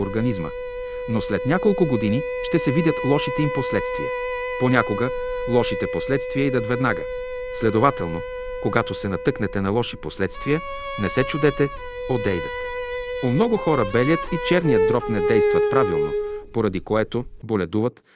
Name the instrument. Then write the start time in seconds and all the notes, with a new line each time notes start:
viola
0.00 B4
10.34 C#5
11.77 B4
13.55 C5
13.90 C#5
14.27 B4
14.63 A4
14.99 G#4